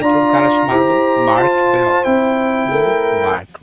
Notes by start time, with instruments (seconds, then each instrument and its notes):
0.00 tuba D4, trombone F4, horn D5, trumpet A#5
0.69 tuba E4, trombone G4, horn C5
1.36 tuba F4, trombone F4, trumpet A5
2.04 tuba C4, trombone E4, trumpet G5
2.70 tuba A3, horn A#4